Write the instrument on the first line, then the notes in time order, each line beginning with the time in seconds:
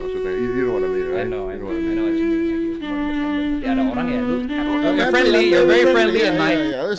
viola
0.00 F#4
1.68 E4
2.80 D4
3.62 C4
3.92 B3
4.49 D4
5.05 F4
6.17 D#4